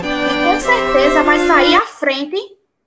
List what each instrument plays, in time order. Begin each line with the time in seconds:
0.00 cello B3, viola D4, violin D5 G5
0.60 cello C4, viola G4, violin C5 E5
1.22 cello D4, viola F4, violin F5
1.52 violin B4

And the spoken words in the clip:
e com certeza vai sair à frente